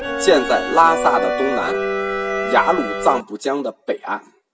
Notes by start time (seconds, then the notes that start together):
0.00 A#3 C#4 C#5 F#5
0.82 B3 F#4 B4 D5
1.63 G3 G4 E5